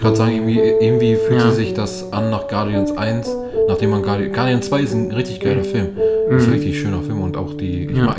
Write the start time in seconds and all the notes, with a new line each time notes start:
0.00 A2
0.54 A3
1.63 F#3
2.13 C#4
2.72 D4
2.98 C#4
3.24 B3
3.54 A3
3.78 G3
4.88 F#3
5.40 G3
5.97 A3
6.47 D3